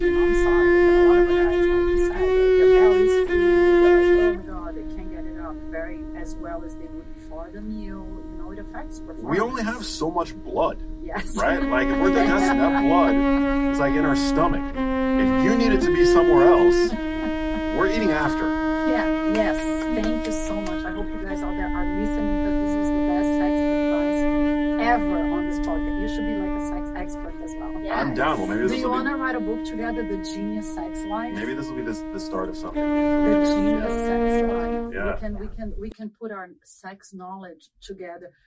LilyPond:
\new Staff \with { instrumentName = "viola" } { \time 4/4 \tempo 4 = 55 f'2 fis'4 f'4 | dis'1~ | dis'2~ dis'8 cis'4.~ | cis'4. c'4 f'4 dis'8~ |
dis'2.~ dis'8 d'8~ | d'1~ | d'4 dis'2.~ | dis'2 d'4 ais4 | }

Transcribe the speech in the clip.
You know, I'm sorry, but a lot of guys, like you said, their their belly's full. They're like, oh my god, they can't get it up very as well as they would before the meal. You know, it affects performance. We only have so much blood, yes, right? Like if we're digesting that blood is like in our stomach. If you need it to be somewhere else, we're eating after. Yeah, yes. Thank you so much. I hope you guys out there are listening because this was the best sex advice ever on this podcast. You should be like a sex expert as well. Yeah. I'm down. Well, maybe Do you will want be to write a book together, The Genius Sex Life? maybe this will be this the start of something new for me. the genius yeah. sex life. Yeah. We can we can we can put our sex knowledge together.